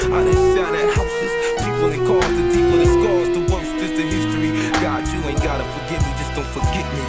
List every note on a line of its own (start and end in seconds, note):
0.00 0.64 F#4
0.64 0.96 G#4
0.96 1.60 A#4
1.62 1.94 G#4
1.95 2.26 F#4
2.26 3.55 F4
3.55 5.48 D#4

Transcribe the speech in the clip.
I done shot at houses, people in cars. The deeper the scars, the worse is the history. God, you ain't gotta forgive me, just don't forget me.